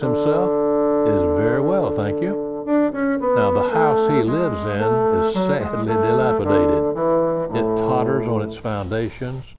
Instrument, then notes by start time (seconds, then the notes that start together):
bassoon
0.00 D3
2.65 D4
2.92 C#4
3.20 B3
3.70 A3
4.26 G#3
4.78 A3
5.34 F#3
5.58 G#3
5.86 A3
6.43 D3
6.94 E3
7.49 A2